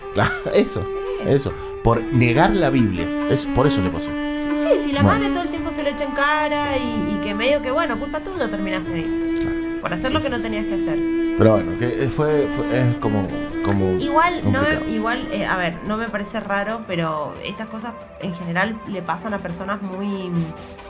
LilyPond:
\new Staff \with { instrumentName = "viola" } { \time 4/4 \tempo 4 = 122 g'1 | e'2 d'4 cis'4 | d'2 cis'4 d'4~ | d'1~ |
d'4 dis'4 e'2 | dis'4 e'2.~ | e'4 d'4. cis'8 d'8 e'8 | fis'8 e'8 dis'2. | }